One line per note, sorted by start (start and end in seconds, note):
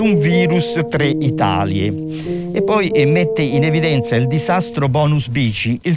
0.00 0.29 G#3
0.29 0.94 A#3
0.94 2.23 D#3
2.24 2.55 F3
2.55 2.87 G3
2.89 3.50 A3
3.50 4.79 A#3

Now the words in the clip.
un virus, tre Italie e poi eh, mette in evidenza il disastro bonus bici, il,